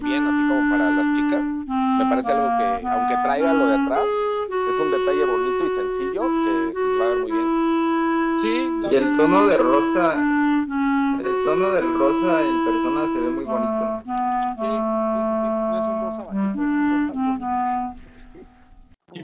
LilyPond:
\new Staff \with { instrumentName = "clarinet" } { \time 4/4 \tempo 4 = 107 d'2. c'4 | ais4 b4 cis'4 gis'4 | fis'2. e'4 | fis'4 e'2. |
d'4 e'4 d'4 cis'4 | fis'4 e'2. | a4 b4 a2~ | a4 g8 d'4 c'8 b4 | }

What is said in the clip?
bien, así como para las chicas. Me parece algo que, aunque traiga lo de atrás, es un detalle bonito y sencillo que se les va a ver muy bien. Sí, la Y el tono de rosa, el tono del rosa en persona se ve muy bonito. Sí, sí, sí, sí. No es un rosa bajito, es un rosa bonito. Y